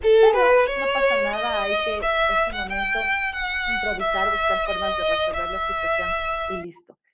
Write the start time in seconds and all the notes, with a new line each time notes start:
0.02 A4
0.33 B4
0.66 C#5
1.33 D#5
2.02 E5
2.52 F#5
2.68 G5
3.32 F#5
3.99 E5
4.65 D#5
5.33 E5